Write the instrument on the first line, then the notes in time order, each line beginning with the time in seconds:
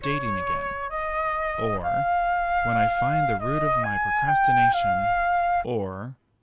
flute
0.01 C#5
0.89 D#5
1.82 F5
3.40 D#5
3.83 G#5
4.28 G5
4.73 F5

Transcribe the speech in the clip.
dating again. Or, when I find the root of my procrastination, or